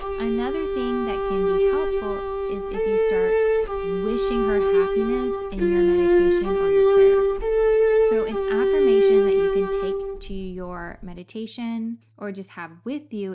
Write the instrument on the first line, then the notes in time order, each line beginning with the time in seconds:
viola
0.00 G4
2.74 A4
3.66 G4
5.59 F4
6.44 G4
7.41 A4
8.31 G4